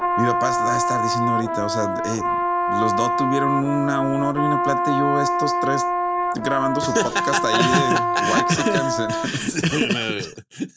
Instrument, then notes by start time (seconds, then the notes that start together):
trombone
0.00 F4
1.44 E4
2.18 F4
3.64 E4
4.36 F4
6.37 E4
7.11 F4
8.56 E4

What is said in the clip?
Mi papá va a estar diciendo ahorita, o sea, eh, los dos tuvieron una, un oro y una plata y yo estos tres grabando su podcast ahí de Waxicans.